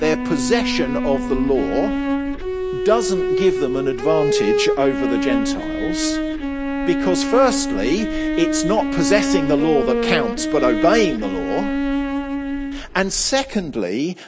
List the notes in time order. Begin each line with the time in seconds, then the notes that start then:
0.00 B3
1.55 C#4
2.40 F#4
3.97 G#4
4.77 C#4
5.58 D#4
6.39 C#4
7.97 D#4
8.78 C#4
9.58 A#3
10.37 D#4
11.20 C#4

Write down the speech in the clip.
their possession of the law doesn't give them an advantage over the Gentiles. Because firstly, it's not possessing the law that counts, but obeying the law. And secondly,